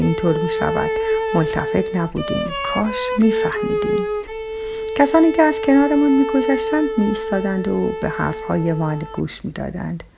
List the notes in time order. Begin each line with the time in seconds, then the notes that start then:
0.00 A4
2.17 D5
2.48 C#5
2.85 B4
3.21 A4
3.53 G#4
4.26 A4